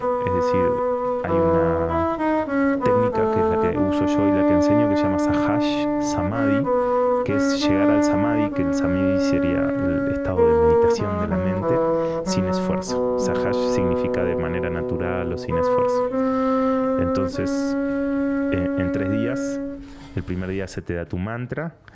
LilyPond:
\new Staff \with { instrumentName = "bassoon" } { \time 4/4 \tempo 4 = 97 b2 e4 e'8 dis'8 | cis'8 b8 a4 d'2~ | d'2~ d'16 cis'8 b4 cis'16~ | cis'16 d'4. cis'2~ cis'16~ |
cis'8. ais4 gis8 fis8 e4 fis16~ | fis8. b,2.~ b,16~ | b,4 b4 c'2 | cis'1 | }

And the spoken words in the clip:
es decir, hay una técnica que es la que uso yo y la que enseño que se llama Sahash Samadhi, que es llegar al Samadhi, que el Samadhi sería el estado de meditación de la mente sin esfuerzo. Sahash significa de manera natural o sin esfuerzo. Entonces, eh, en tres días, el primer día se te da tu mantra,